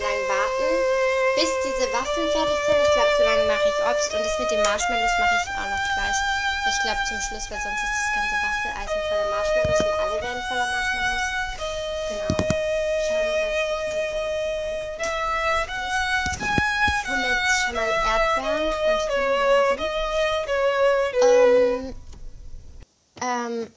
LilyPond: \new Staff \with { instrumentName = "violin" } { \time 4/4 \tempo 4 = 88 c''2. d''4~ | d''2 dis''4 f''4 | g''2. gis''4~ | gis''4 dis''2 fis''4~ |
fis''4 dis''2.~ | dis''2 e''4 fis''4 | gis''4 fis''4 e''4 dis''4 | cis''4 dis''4 cis''4 b'4 | }